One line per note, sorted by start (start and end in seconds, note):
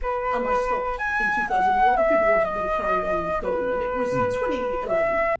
0.02 0.98 B4
0.98 1.46 G#5
1.47 1.96 F#5
1.96 2.44 E5
2.44 3.41 D#5
3.42 4.87 B4
4.87 5.36 E5